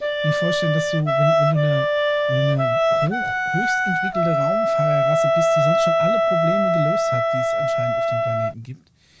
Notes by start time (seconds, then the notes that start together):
0.00 D5
1.05 E5
1.54 D5
2.57 E5
3.09 F#5
4.12 E5